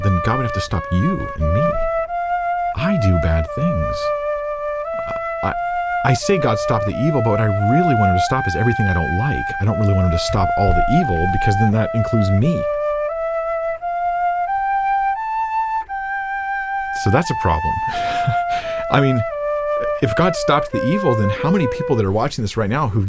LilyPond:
\new Staff \with { instrumentName = "flute" } { \time 4/4 \tempo 4 = 87 d''4 cis''4 d''8 e''8 f''4 | e''4 d''2 e''4 | f''4 d''4 e''4 f''4 | g''2 e''4 f''4 |
g''4 e''4 d''4 e''4 | f''4 g''4 a''4 g''4~ | g''4 a''4 f''4 e''4 | d''4 e''8 d''8 c''4 b'4 | }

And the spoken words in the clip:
then God would have to stop you and me. I do bad things. Uh, I I say God stop the evil, but what I really want him to stop is everything I don't like. I don't really want him to stop all the evil because then that includes me. So that's a problem. I mean, if God stopped the evil, then how many people that are watching this right now who've